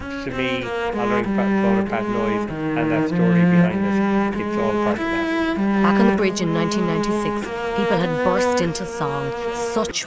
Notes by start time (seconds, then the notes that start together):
0.00 C#4
0.31 C4
0.62 A#3
0.93 G#3
1.24 G3
1.86 G#3
2.49 D#3
3.10 F3
3.71 G3
4.34 G#3
4.97 E4
5.56 G3
6.19 G#3
7.44 A#3
8.01 B3
8.65 A#3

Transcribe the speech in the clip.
to me, honouring Father Pat Noise and that story behind us, it's all part of that. Back on the bridge in 1996, people had burst into song. Such